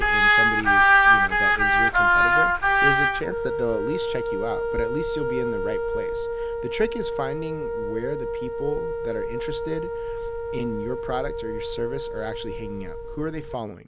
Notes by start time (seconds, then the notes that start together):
0.00 G#4
0.64 G4
1.29 G#4
1.58 G4
1.93 F4
2.61 G4
3.22 A#4